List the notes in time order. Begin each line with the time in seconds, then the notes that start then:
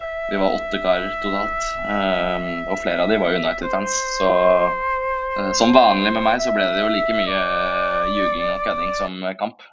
0.00 E5
3.62 C5
6.36 E5
7.26 D5